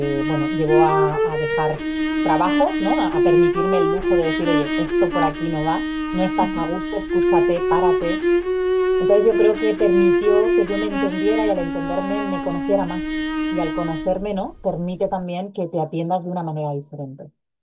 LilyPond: \new Staff \with { instrumentName = "viola" } { \time 4/4 \tempo 4 = 135 dis'4. f'8 g'8 a'8 ais'4 | dis'4. d'8 dis'4 f'4 | g'4 f'8 dis'8 d'8 dis'8 f'8 d'8 | dis'1 |
f'4 fis'4 dis'8 f'8 fis'4~ | fis'4 f'8 dis'8 f'4 fis'8 f'8 | dis'8 cis'8 dis'4 cis'2~ | cis'4 dis'2. | }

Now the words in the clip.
bueno, llevó a, a dejar trabajos, ¿no? A, a permitirme el lujo de decir, oye, esto por aquí no va, no estás a gusto, escúchate, párate. Entonces yo creo que permitió que yo me entendiera y al entenderme me conociera más. Y al conocerme, ¿no? Permite también que te atiendas de una manera diferente.